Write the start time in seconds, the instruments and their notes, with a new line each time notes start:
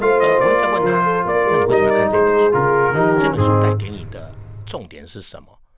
0.00 tuba A3, trombone F4, horn C5, trumpet F5
0.19 trumpet D#5
0.40 tuba A#3, trumpet D5
0.62 horn A#4
0.82 tuba F3, trumpet C5
1.03 horn A4
1.25 tuba A#3, horn A#4, trumpet D5
1.45 tuba G#3
1.68 tuba G3, trombone D#4, trumpet D#5
1.89 trumpet D5
2.10 tuba G#3, horn G#4, trumpet C5
2.51 tuba C#3, trombone F4, trumpet A#4
2.92 tuba D#3, trombone D#4, horn G4
3.16 trombone C#4
3.36 tuba G#2, trombone C4, horn D#4, trumpet G#4